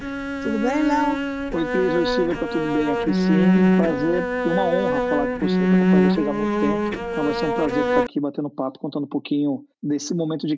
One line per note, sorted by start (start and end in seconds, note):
0.00 1.52 C#4
1.52 2.29 B3
2.34 3.07 A#3
3.07 3.84 F#3
3.86 5.40 B3
5.41 6.15 F#3
6.15 6.92 G#3
6.94 7.69 A#3
7.69 8.07 B3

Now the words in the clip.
Tudo bem, Léo? Oi, Cris. Oi, Silvia. Tá tudo bem aqui, sim. Prazer e uma honra falar com vocês. Acompanho vocês há muito tempo. Então vai ser um prazer estar aqui batendo papo, contando um pouquinho desse momento de